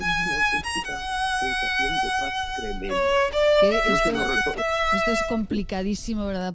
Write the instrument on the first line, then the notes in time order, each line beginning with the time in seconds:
violin
0.00 G#5
0.63 A#5
0.84 F#5
2.89 C#5
3.32 D5
3.71 E5
4.14 F#5
4.57 E5